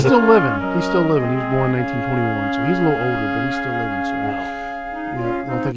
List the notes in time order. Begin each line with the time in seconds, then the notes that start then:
0.00 A#3 C#4 F4 C#5
0.30 G#3
0.59 F#3 A#4 D#5
1.16 G#3 C4 G#4
1.74 C#3 C#4 F5
4.91 D#4
5.15 C#4 F4
5.44 C4 D#4